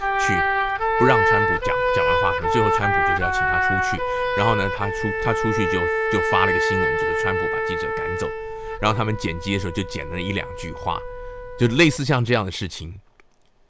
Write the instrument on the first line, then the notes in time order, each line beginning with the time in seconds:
oboe
0.00 G4
0.79 A4
1.61 B4
2.43 A4
2.80 G4
3.20 F#4
3.97 B4
4.80 A4
8.79 B4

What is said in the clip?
去不让川普讲讲完话什么，最后川普就是要请他出去，然后呢，他出他出去就就发了一个新闻，就是川普把记者赶走，然后他们剪辑的时候就剪了一两句话，就类似像这样的事情。